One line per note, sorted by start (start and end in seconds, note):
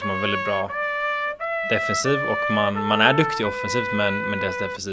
0.00 0.67 C#5
0.68 1.36 D5
1.39 2.04 E5
2.04 2.72 D5
2.74 3.42 A4
3.42 4.77 B4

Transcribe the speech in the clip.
som har väldigt bra defensiv och man, man är duktig offensivt men, men deras defensiv